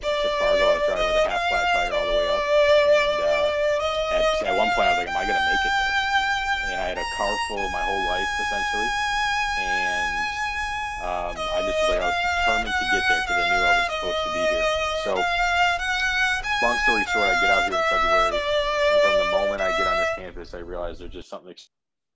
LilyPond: \new Staff \with { instrumentName = "violin" } { \time 4/4 \tempo 4 = 95 d''4. dis''8 f''4 d''4~ | d''2 dis''4 f''4 | g''2. ais''4 | gis''1~ |
gis''2 dis''4 f''4 | fis''4 f''4 dis''2 | f''4 fis''4 gis''4 f''4 | e''4 d''2 e''4 | }